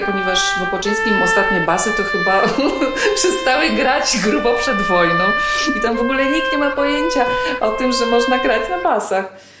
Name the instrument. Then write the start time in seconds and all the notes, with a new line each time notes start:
oboe
0.00 G4
0.83 A4
1.68 D5
2.52 C5
4.22 D5
5.92 C5
6.76 B4
7.60 C5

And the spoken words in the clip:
ponieważ w Opoczyńskim ostatnie basy to chyba przestały grać grubo przed wojną i tam w ogóle nikt nie ma pojęcia o tym, że można grać na basach.